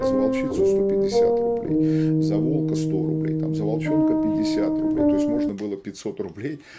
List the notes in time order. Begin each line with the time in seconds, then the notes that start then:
0.00 C4
0.57 G3
1.11 A#3
1.66 D#3
3.85 D#4
4.97 D4